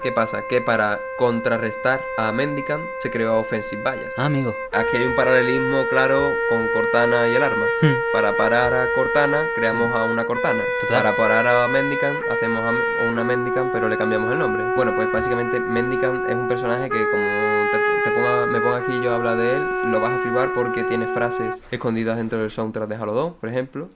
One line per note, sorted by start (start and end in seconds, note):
0.00 4.69 C5
4.72 10.33 A#4
10.33 12.20 B4
12.21 13.15 A#4
13.15 16.89 F#4
16.89 18.77 G#4
18.78 21.59 F#4